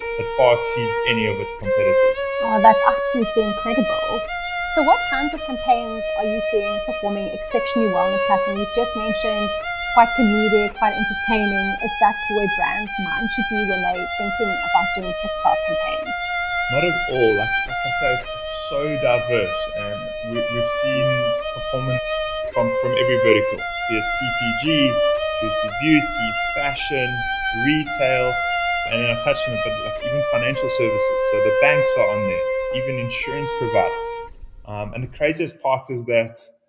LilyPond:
\new Staff \with { instrumentName = "violin" } { \time 4/4 \tempo 4 = 56 ais'4. c''8 cis''4 dis''4 | f''4 dis''2 cis''4 | dis''4 f''4 g''4 gis''4 | g''4 f''4 dis''4 f''4 |
g''8 f''8 dis''2 d''4 | dis''4 c''4 f''4 d''8 dis''8 | f''4 g''4 f''4 dis''4 | d''8 c''2~ c''8 ais'4 | }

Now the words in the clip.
it far exceeds any of its competitors. Oh, that's absolutely incredible. So, what kinds of campaigns are you seeing performing exceptionally well on the platform? You've just mentioned quite comedic, quite entertaining. Is that where brands' mind should be when they're thinking about doing TikTok campaigns? Not at all. Like like I said, it's, it's so diverse, and we, we've seen performance from from every vertical, be it CPG through to beauty, fashion, retail and then I touched on it, but like even financial services. So the banks are on there, even insurance providers. Um, and the craziest part is that